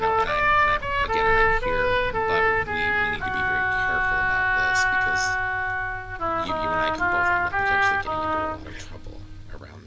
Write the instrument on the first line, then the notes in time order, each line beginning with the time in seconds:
oboe
0.00 A4
0.26 D5
0.81 C#5
1.08 A4
1.61 B4
2.13 A4
2.65 G#4
3.20 F#4
6.19 E4
6.47 D#4
6.97 F4
7.51 G4
8.05 D#4